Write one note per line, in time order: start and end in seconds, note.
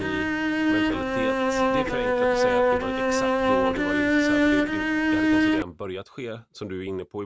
0.00 0.92 D#4
0.92 1.86 C4
1.87 2.81 B3
2.81 3.75 C4
3.76 4.67 D4
4.67 5.60 D#4